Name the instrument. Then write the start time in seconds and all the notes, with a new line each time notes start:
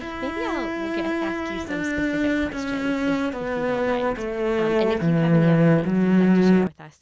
cello
0.00 E4
1.67 D4
2.52 C#4
3.32 B3
4.16 A3
5.01 E3
5.85 F#3